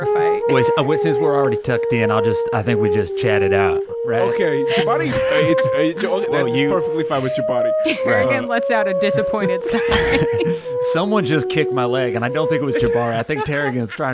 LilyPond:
\new Staff \with { instrumentName = "horn" } { \time 4/4 \tempo 4 = 147 gis'4 ais'4 gis'2 | ais'2~ ais'8 gis'4 g'8~ | g'4. ais'2~ ais'8~ | ais'8 c''2 ais'4.~ |
ais'4. dis''2 c''8~ | c''8 cis''2~ cis''8 b'8 ais'8~ | ais'2 b'4 fis'4~ | fis'2 b'4 ais'4 | }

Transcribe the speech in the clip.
a fight. Wait, uh, wait, since we're already tucked in, I'll just, I think we just chat it out, right? okay, Jabari, uh, it's uh, it's- okay, Well, that's you- perfectly fine with Jabari. Tarragon lets out a disappointed sigh. Someone just kicked my leg, and I don't think it was Jabari. I think Tarragon's trying